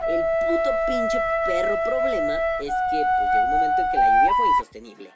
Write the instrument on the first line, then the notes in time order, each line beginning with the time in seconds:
flute
0.00 E5
2.66 F#5
3.95 G5
4.27 B5